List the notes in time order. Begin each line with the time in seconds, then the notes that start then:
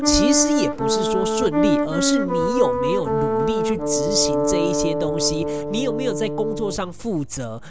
0.00 D4
0.78 A3
1.50 D4
1.90 C#4
2.27 B3
3.04 A3
3.77 D3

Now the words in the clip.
其实也不是说顺利，而是你有没有努力去执行这一些东西，你有没有在工作上负责？